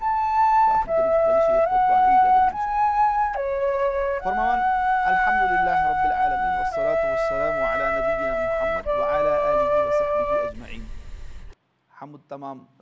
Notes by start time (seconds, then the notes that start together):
0.00 A5
0.86 E5
1.65 F#5
2.52 G#5
3.35 C#5
4.19 F#5
6.71 E5
8.85 D5